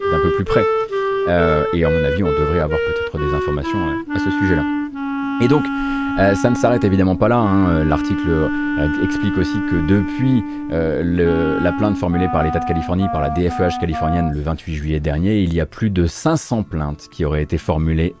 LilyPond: \new Staff \with { instrumentName = "clarinet" } { \time 4/4 \tempo 4 = 134 g'4 a'4 g'4 a'4 | b'4 a'4 ais'4 fis'4 | e'4 d'2 cis'4~ | cis'1~ |
cis'8 d'2.~ d'8~ | d'1~ | d'4 cis'2 b4~ | b4 ais4 b4 ais4 | }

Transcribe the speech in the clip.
peu plus près. et à mon avis, on devrait avoir peut-être des informations à ce sujet-là. Et donc, ça ne s'arrête évidemment pas là. Hein. L'article explique aussi que depuis la plainte formulée par l'État de Californie, par la DFEH californienne le 28 juillet dernier, il y a plus de 500 plaintes qui auraient été formulées